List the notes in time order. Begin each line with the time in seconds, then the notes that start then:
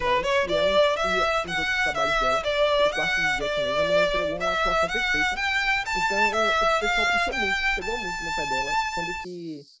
0.00 B4
0.23 C#5
0.49 D5
0.96 E5
1.47 F#5
1.94 E5
2.44 D5
2.92 F#5
3.40 D5
4.40 E5
4.88 F#5
5.36 G5
5.85 A5
6.33 E5
6.81 F5
7.32 G5
7.81 A5